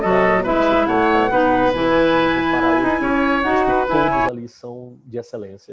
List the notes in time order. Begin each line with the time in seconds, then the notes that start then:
0.00 F#3 F#4 A4 D#5
0.43 G#3 E4 B4 E5
0.86 A3 C#5 F#5
1.29 B3 D#4 B4
1.74 E3 E4 G#5
2.59 E4
2.82 D#4
3.00 C#4 C#5
3.42 D#4 F#4 F#5
3.68 B4
3.87 E4 G#5
4.11 C#5